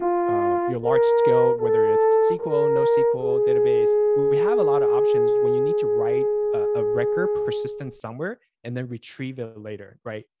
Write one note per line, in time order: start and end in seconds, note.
0.00 0.77 F4
0.82 1.59 A#4
1.59 2.39 A4
2.39 3.19 A#4
3.19 7.99 G#4